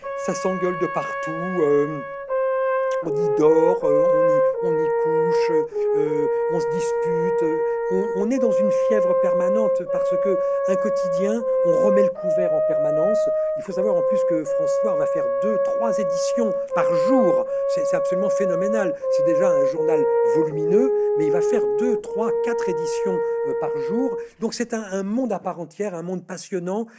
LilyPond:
\new Staff \with { instrumentName = "horn" } { \time 4/4 \tempo 4 = 79 cis''2. c''4 | gis'8 ais'8 c''4 ais'4. gis'8 | ais'2. c''4~ | c''4 cis''2 c''4 |
dis''2 c''4 cis''4~ | cis''2 c''4 cis''4~ | cis''4 c''4 ais'4 gis'4~ | gis'4 ais'2. | }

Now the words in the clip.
ça s'engueule de partout. Euh, on y dort, euh, on y, on y couche, euh, on se dispute, euh, on, est dans une fièvre permanente parce que un quotidien, on remet le couvert en permanence. Il faut savoir en plus que François va faire deux, trois éditions par jour. C'est absolument phénoménal. C'est déjà un journal volumineux, mais il va faire deux, trois, quatre éditions par jour. Donc c'est un, monde à part entière, un monde passionnant.